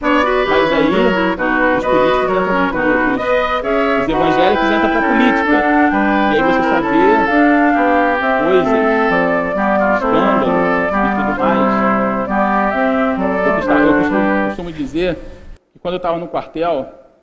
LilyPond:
<<
  \new Staff \with { instrumentName = "flute" } { \time 4/4 \tempo 4 = 132 d''4 cis''2 b'4 | dis''4 cis''4 b'4 dis''4 | e''4 fis''4 g''2 | fis''4 g''2 a''4 |
f''2 e''2 | d''2 c''4 d''4~ | d''4 c''2 d''4 | e''4 d''4 c''4 b'4 | }
  \new Staff \with { instrumentName = "oboe" } { \time 4/4 cis''8 b'4. ais'4 fis'4 | b'4 ais'4 fis'4 dis''4 | cis''4 b'2 a'4~ | a'4 b'4 c''8 ais'8 a'4~ |
a'4 g'2 a'4~ | a'4 g'8 f'8 e'4 a'4 | g'8 f'8 e'2 g'4~ | g'4 a'4 g'8 fis'8 g'4 | }
  \new Staff \with { instrumentName = "clarinet" } { \time 4/4 d'8 fis'8 g'8 cis'8 fis'8 e'8 dis'4 | fis'4. cis'8 dis'4 b'4 | gis'4 fis'4 e'2 | d'2 e'2 |
d'2 c'2~ | c'4 b4 c'2 | b4 g2 b4 | c'4. a8 d'2 | }
  \new Staff \with { instrumentName = "bassoon" } { \time 4/4 b4 e4 fis4 b,4 | b4 fis4 b,4 b4 | cis'4 dis'4 e'4 cis'4 | d'4 g4 c'4 cis'4 |
d'4 b4 c'4 a4 | f4 g4 a8 g8 f4 | g4 c2 g4 | c'4 fis4 d4 g4 | }
>>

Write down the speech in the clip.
mas aí os políticos entram, os os evangélicos entram para a política. E aí você só vê coisas, escândalos e tudo mais. Eu, eu costumo, costumo dizer que quando eu estava no quartel,